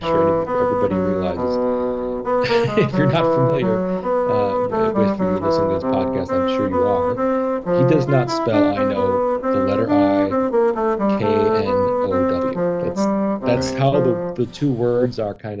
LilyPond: \new Staff \with { instrumentName = "bassoon" } { \time 4/4 \tempo 4 = 134 e4 b4 fis4 b,4~ | b,4 b8 ais8 gis8 fis8 e4 | fis4 b4. a8 g8 fis8 | e4 c4 c'4 b4 |
c'4 f4 f'8 e'8 d'8 c'8 | b4 c'4 d'4 c'8 ais8 | a8 g8 a4 b4 c'4 | f4 g4 c4 f4 | }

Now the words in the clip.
sure everybody realizes if you're not familiar uh, with if you're listening to this podcast, I'm sure you are. He does not spell I know the letter I K N O W. That's that's right. how the the two words are kind